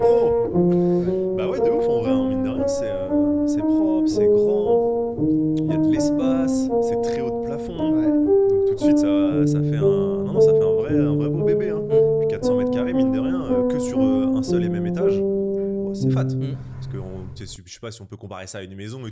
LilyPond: \new Staff \with { instrumentName = "tuba" } { \time 4/4 \tempo 4 = 116 ais4 f4 fis4 ais4 | c'4 cis'4 d'4 dis'4 | gis4 ais4 dis4 dis'8 d'8 | c'4 ais2 dis'8 d'8 |
g'4 d'4 d4 g4 | a4 d4 gis4 a4 | b4 c'4 b4 c'4 | f4 g2 c4 | }